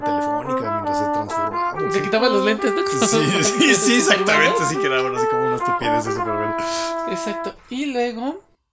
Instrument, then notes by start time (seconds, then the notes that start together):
trombone
0.00 D4
0.45 C4
0.64 E4
0.83 D4
1.29 E4
1.52 F4
1.75 G4
2.17 C4
2.58 G4
4.33 F4
4.73 G4
5.15 A4
5.59 F4
5.83 D4
6.05 G4
6.17 F4
6.26 E4